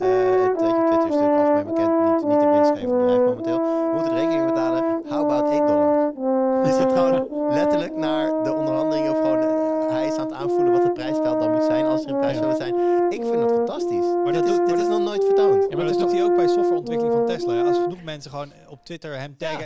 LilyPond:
\new Staff \with { instrumentName = "horn" } { \time 4/4 \tempo 4 = 107 fis'4 e'4 d'4 e'4 | d'4 b4 e'2~ | e'4 d'2 c'4~ | c'4 d'4 dis'2~ |
dis'2~ dis'8 f'4 dis'8~ | dis'4. cis'8 dis'8 f'4 ais8~ | ais8 f'2~ f'8 g'4 | f'2 ais4 f'4 | }